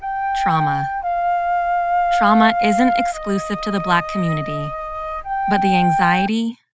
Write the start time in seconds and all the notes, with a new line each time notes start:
0.00 G5
1.02 F5
3.12 D#5
5.23 G5